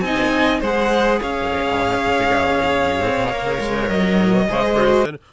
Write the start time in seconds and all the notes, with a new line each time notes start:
0.00 C4 D#4 D#5 G#5
0.60 G#3 G#4 C5 F#5
1.21 C#4 C#5 F5
3.00 C4
3.28 A#3 A#4
3.60 G#3
3.88 F#3 D#5
4.48 G#3 G#4 C5
4.76 F#4